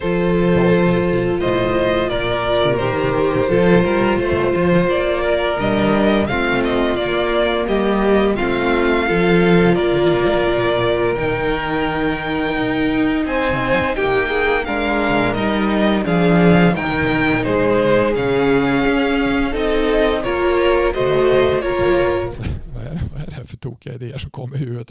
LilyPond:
<<
  \new Staff \with { instrumentName = "violin" } { \time 4/4 \tempo 4 = 86 c''2 dis''4 d''4 | c''2. d''4 | dis''4 f''8 dis''8 d''4 dis''4 | f''2 d''2 |
g''2. gis''4 | g''4 f''4 dis''4 f''4 | g''4 c''4 f''2 | dis''4 cis''4 dis''4 cis''4 | }
  \new Staff \with { instrumentName = "violin" } { \time 4/4 a'2 c''4 ais'4~ | ais'4 a'8 ais'8 c''4. ais'8~ | ais'4 f'2 g'4 | f'4 a'4 ais'2~ |
ais'2. c''4 | g'8 gis'8 ais'2 gis'4 | ais'4 gis'2. | a'4 ais'4 c''4 ais'4 | }
  \new Staff \with { instrumentName = "viola" } { \time 4/4 f'1 | g'4 f'2. | d'4 c'4 ais2 | c'4 f'2. |
dis'1~ | dis'4 d'4 dis'4 d'4 | dis'2 cis'2 | dis'4 f'4 fis'4 f'4 | }
  \new Staff \with { instrumentName = "cello" } { \time 4/4 f2 a,4 ais,4 | dis4 f8 g8 a8 f8 ais4 | g4 a4 ais4 g4 | a4 f4 ais4 ais,4 |
dis2 dis'4 c'4 | ais4 gis4 g4 f4 | dis4 gis4 cis4 cis'4 | c'4 ais4 a4 ais4 | }
>>